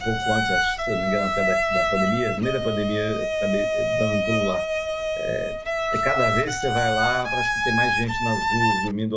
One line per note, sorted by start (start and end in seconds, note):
0.00 0.77 F#5
0.77 2.40 E5
2.43 5.65 D#5
5.65 6.46 E5
6.46 7.24 F#5
7.24 8.05 G#5
8.08 8.89 A5